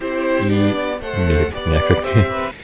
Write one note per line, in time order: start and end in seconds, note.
0.00 0.50 C4
0.00 0.48 E4
0.00 1.00 G4
0.00 0.49 C5
0.48 1.00 B3
0.48 0.99 D4
0.48 0.99 D5
1.00 1.50 A3
1.00 1.51 A4
1.00 1.51 C5
1.00 1.52 F#5
1.51 2.04 B3
1.51 2.51 G4
1.51 2.04 D5
1.51 2.02 D5
2.02 2.51 C4
2.02 2.28 C5
2.02 2.51 E5
2.28 2.51 B4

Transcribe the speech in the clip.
i mirisni efekti.